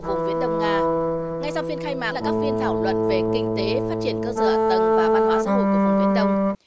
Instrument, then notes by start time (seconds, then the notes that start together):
bassoon
0.02 E3
2.19 A2
4.35 A3
5.45 G3